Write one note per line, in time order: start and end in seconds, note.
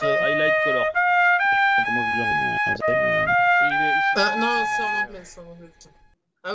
0.00 0.93 D#5
0.94 1.39 F5
1.39 1.84 G5
1.84 2.77 G#5
2.80 3.26 D#5
3.26 3.70 F5
3.70 4.16 G5
4.16 5.09 G#5